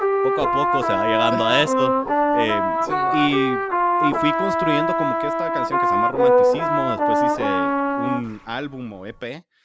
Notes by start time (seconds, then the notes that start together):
0.00 G4
0.43 F4
0.81 E4
1.64 C4
2.08 D4
2.47 E4
2.90 F#4
3.31 G4
3.71 F4
4.13 E4
5.71 F4
6.16 B3
6.58 E4
6.98 D4
7.40 C#4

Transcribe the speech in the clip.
poco a poco se va llegando a eso. Eh, y, y, fui construyendo como que esta canción que se llama Romanticismo. Después hice un álbum o EP